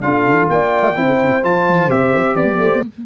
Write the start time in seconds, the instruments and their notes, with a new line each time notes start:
0.00 tuba D4, trombone F4, horn A4, trumpet F5
0.49 tuba A#3, horn D5, trumpet G5
0.95 tuba C4, trombone E4, horn C5
1.42 tuba F3, trombone F4, trumpet A5
1.89 tuba C4, trombone G4, trumpet E5
2.35 tuba B3, trumpet D5, horn D5
2.58 tuba A3, horn C5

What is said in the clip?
게 유기나서 타도 보지. 니 여러 되니 니들